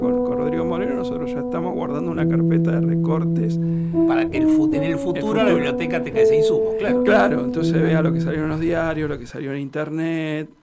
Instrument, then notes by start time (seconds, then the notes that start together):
tuba
0.00 B3
2.14 E3
3.93 E4
4.34 D#4
4.72 C#4
5.39 B3
6.13 A3
6.86 B3
7.57 E3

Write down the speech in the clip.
con, con Rodrigo Moreno, nosotros ya estamos guardando una carpeta de recortes. Para que el en el futuro, futuro. la biblioteca tenga ese insumo, claro. Claro, entonces vea lo que salió en los diarios, lo que salió en internet.